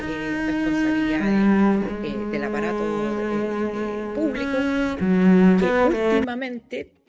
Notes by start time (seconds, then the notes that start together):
0.00 D#4
1.19 G3
1.88 G#3
4.35 C#4
5.00 F#3
5.60 B3
5.91 A3